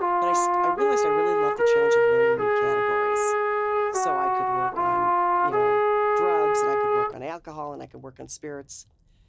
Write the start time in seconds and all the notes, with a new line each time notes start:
0.00 F4
0.77 G#4
1.58 A#4
2.38 G#4
3.93 F#4
4.75 F4
5.52 G#4